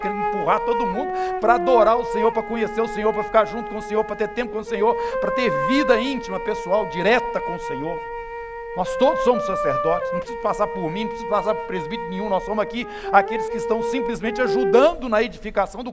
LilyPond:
\new Staff \with { instrumentName = "flute" } { \time 4/4 \tempo 4 = 129 gis'4 ais'4 fis'4 f'4 | ais'4 gis'2.~ | gis'2 ais'4 c''4~ | c''4 ais'2.~ |
ais'2. c''4 | d''4. c''8 ais'2~ | ais'2.~ ais'8 gis'8 | g'8 a'8 ais'4. gis'8 g'4 | }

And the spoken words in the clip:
queremos empurrar todo mundo para adorar o Senhor, para conhecer o Senhor, para ficar junto com o Senhor, para ter tempo com o Senhor, para ter vida íntima, pessoal, direta com o Senhor. Nós todos somos sacerdotes, não precisa passar por mim, não precisa passar por presbítero nenhum, nós somos aqui aqueles que estão simplesmente ajudando na edificação do